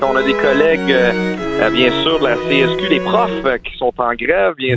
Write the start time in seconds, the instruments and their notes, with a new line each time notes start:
0.00 cello G#3, viola G#4, violin B4 E5
0.67 cello F#3, viola C#4, violin A#4
0.73 violin F#5
1.06 viola D#4
1.36 cello C#3, viola E4, violin G#4 E5
1.74 violin A#4
2.08 cello D#3, viola F#4, violin B4 D#5
2.43 cello E3
2.78 cello F#3, violin C#5
3.11 violin A#4
3.29 viola E4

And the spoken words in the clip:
On a des collègues... Euh, euh, bien sûr, de la CSQ, les profs euh, qui sont en grève, bien